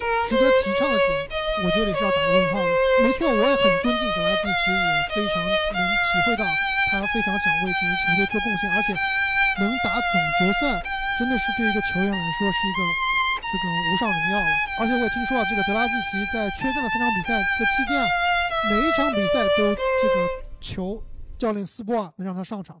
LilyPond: \new Staff \with { instrumentName = "violin" } { \time 4/4 \tempo 4 = 94 ais'8 c''8 cis''4 dis''4 cis''4 | c''4 cis''4 dis''4 f''4 | dis''4 f''4 g''4 gis''4 | g''4 gis''4 g''4 f''4~ |
f''4 g''2 ais''4 | c'''4 ais''4 gis''4 g''4~ | g''2 a''4 g''4 | f''4 e''4 d''4 c''4 | }